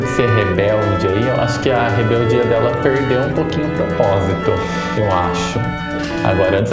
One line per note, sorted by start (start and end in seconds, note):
0.00 0.56 B3
0.00 0.54 F#4
0.00 0.57 B4
0.00 0.55 D5
0.54 1.12 C#4
0.54 1.09 E4
0.54 1.67 A4
0.54 1.11 E5
1.10 1.36 D4
1.10 1.66 D4
1.10 1.66 F#5
1.36 1.63 C#4
1.65 2.21 G3
1.65 2.21 D4
1.65 2.19 B4
1.65 2.76 E5
2.19 2.77 A3
2.19 2.77 C#4
2.19 3.29 A4
2.77 3.31 D3
2.77 3.03 D4
2.77 3.33 F#5
3.03 3.30 C#4
3.31 4.41 E3
3.31 4.40 B3
3.31 4.41 G#4
3.31 5.50 E5
4.40 4.69 A3
4.40 4.68 C#4
4.40 6.06 A4
4.71 4.96 B3
4.71 4.97 D4
4.96 5.23 C#4
4.96 5.24 E4
5.23 5.50 A3
5.23 5.51 C#4
5.50 6.59 D4
5.50 6.07 D4
5.50 6.05 F#5
6.07 6.59 E4
6.07 6.59 B4
6.07 6.59 G#5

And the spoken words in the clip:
de ser rebelde aí, eu acho que a rebeldia dela perdeu um pouquinho o propósito, eu acho. Agora, antes